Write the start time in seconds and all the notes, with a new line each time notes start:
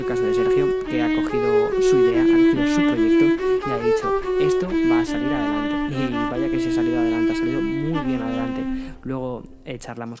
0.00 F#4
0.86 D#4
1.29 G#4
1.72 F#4
2.13 E4
2.56 D4
2.96 E4
3.38 F#4
3.61 G#4
3.81 A4
4.01 G4
4.23 F#4
4.71 E4
5.06 D4
5.93 C4
6.12 D4
6.35 E4
7.93 D4
8.02 C4